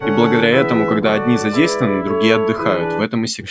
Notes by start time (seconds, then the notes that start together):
0.00 D3 C#4 A4 F#5
0.50 E3 B3 G#4 E5
1.01 F#3 F#4 A4 D5
1.52 G#3 E4 B4
2.06 A3 A4 C#5
2.57 E3 G#4 B4
2.79 D4